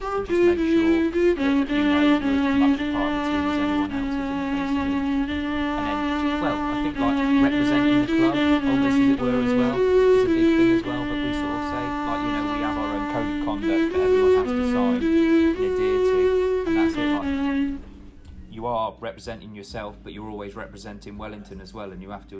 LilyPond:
\new Staff \with { instrumentName = "viola" } { \time 4/4 \tempo 4 = 108 g'8 f'8 e'4 f'8 cis'8 d'4 | cis'4 d'2 cis'4~ | cis'4. d'2~ d'8~ | d'8 cis'4 d'4 e'8 d'8 cis'8~ |
cis'8 b4 fis'4 e'4 d'8~ | d'1~ | d'8 e'8 fis'4 b4 e'4 | fis'2 e'8 d'8 cis'4 | }